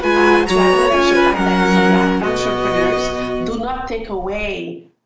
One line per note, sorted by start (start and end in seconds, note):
0.00 0.47 G#3
0.00 0.46 F4
0.00 0.44 B4
0.00 0.46 G#5
0.46 0.69 F#3
0.46 0.90 F#4
0.46 1.14 C#5
0.46 0.90 A#5
0.69 0.91 B3
0.90 1.36 C#4
0.90 1.34 F4
0.90 1.35 G#5
1.14 1.33 B4
1.33 2.21 F#3
1.33 2.24 C#4
1.33 2.21 A#4
1.33 2.22 F#5
2.21 3.53 B2
2.21 3.57 B3
2.21 3.54 F#4
2.21 3.55 D#5